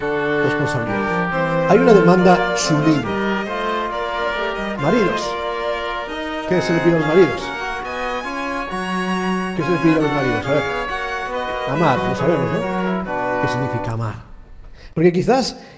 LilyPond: <<
  \new Staff \with { instrumentName = "violin" } { \time 4/4 \tempo 4 = 138 a'2 ais'4 c''4 | a'4 d''4. dis''16 f''16 dis''4~ | dis''4 d''4. dis''8 f''8. dis''16 | d''2 dis''4 fis''4 |
f''4 fis''4 gis''2 | ais''2 gis''4 fis''4 | f''4 fis''4 dis''4 e''8 dis''8 | cis''2 b'2 | }
  \new Staff \with { instrumentName = "oboe" } { \time 4/4 fis'2 g'2 | f'2. ais'4 | c''4 ais'2 c''4 | ais'2. gis'4~ |
gis'4 ais'4 dis''4 cis''4~ | cis''2~ cis''8 b'8 a'8 b'8 | cis''2 b'2~ | b'4 ais'4 fis'2 | }
  \new Staff \with { instrumentName = "trombone" } { \time 4/4 d'2. c'4~ | c'4 ais4 c'4 g'4 | f'2 g'4 f'4~ | f'2 dis'2 |
cis'4. fis'4. f'4 | fis'2 f'4 fis'4 | gis'4 fis'2 e'8 fis'8 | gis'4 fis'8 e'8 d'2 | }
  \new Staff \with { instrumentName = "cello" } { \time 4/4 d2 g8 f8 e4 | f4 ais4 a4 g4 | a4 ais4 a8 g8 a4 | ais2 dis'4 c'4 |
cis'4 ais4 b4 cis'4 | fis2 cis'4 d'4 | cis'8 b8 ais4 b8 ais8 gis8 fis8 | e4 fis4 b,2 | }
>>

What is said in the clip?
responsabilidad. Hay una demanda sublime. Maridos, ¿qué se le pide a los maridos? ¿Qué se le pide a los maridos? A ver, amar, lo sabemos, ¿no? ¿Qué significa amar? Porque quizás